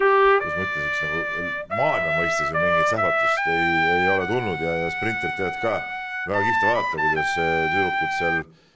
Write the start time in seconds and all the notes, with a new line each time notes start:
0.00 G4
0.40 D5
1.70 E5
2.53 D5
2.96 E5
3.36 G5
4.19 F#5
6.32 A5
6.75 B5
6.97 A5
7.16 G5